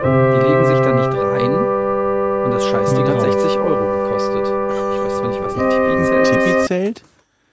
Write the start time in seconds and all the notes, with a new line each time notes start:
0.00 C3 G4 C5 E5
1.13 G3 B4 D5
5.56 C4 C5 D#5